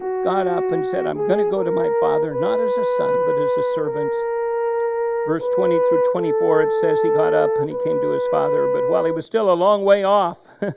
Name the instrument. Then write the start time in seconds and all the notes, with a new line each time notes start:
horn
0.00 F#4
1.14 G#4
1.56 A#4
2.30 B4
3.84 A#4
5.39 B4
6.15 A4
7.70 B4